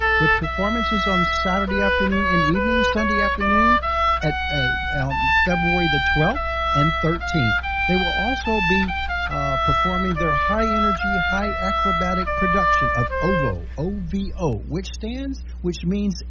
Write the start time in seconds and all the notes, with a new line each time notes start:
0.00 A4
0.42 E5
1.67 B4
2.10 C#5
2.54 B4
2.95 C#5
3.39 D5
3.81 E5
4.20 F#5
5.09 A5
5.49 G5
6.34 E5
7.19 F5
7.62 G5
8.44 A5
8.87 G5
9.08 F5
9.30 E5
10.15 D5
10.57 E5
10.99 F5
11.41 E5
12.25 D5
13.10 C5